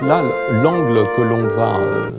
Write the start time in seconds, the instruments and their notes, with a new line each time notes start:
0.00 tuba A3, trombone F4, horn C5, trumpet F5
0.70 tuba A#3, horn A#4, trumpet D5
1.38 tuba A3, horn D4, trombone G4, trumpet A#4
1.75 tuba G3